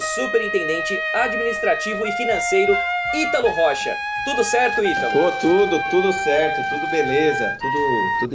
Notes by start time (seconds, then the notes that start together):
0.00 D#5
2.03 F5
3.44 G#5
4.83 G5
7.60 A#5